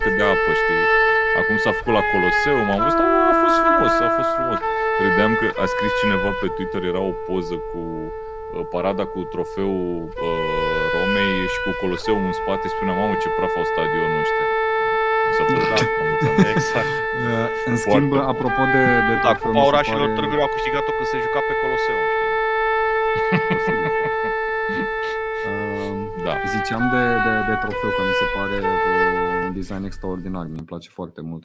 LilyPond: \new Staff \with { instrumentName = "oboe" } { \time 4/4 \tempo 4 = 65 a'2 gis'4 e'4~ | e'4 a'4 b'4 a'4~ | a'2. b'4~ | b'4 a'2.~ |
a'1 | g'4 a'2.~ | a'1~ | a'8 g'8 fis'4 b'4 a'4 | }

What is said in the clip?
ferească de apă, știi? Acum s-a făcut la Coloseum, am văzut, a, a fost frumos, a fost frumos. Râdeam că a scris cineva pe Twitter, era o poză cu uh, parada cu trofeul uh, Romei și cu Coloseum în spate, spunea, mamă, ce praf au stadionul ăștia. Mi s-a părut da. Exact. Uh, în schimb, Foarte apropo de, de da, trofeu, Cupa orașelor pare... Târgu au câștigat-o când se juca pe Coloseum, știi? Posibil. Uh, da. Ziceam de, de, de trofeu că mi se pare uh, un design extraordinar. Mi-mi place foarte mult.